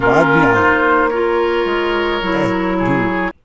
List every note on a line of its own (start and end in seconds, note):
0.00 1.65 A#3
0.00 0.53 C#4
0.00 1.09 F4
0.00 0.54 A#4
0.53 1.09 D#4
0.53 1.09 C5
1.09 2.22 F4
1.09 2.76 A#4
1.09 3.31 C#5
1.65 2.20 G#3
2.21 3.31 F#3
2.21 3.31 E4
2.79 3.31 G#4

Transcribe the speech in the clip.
बाद भी आए। जो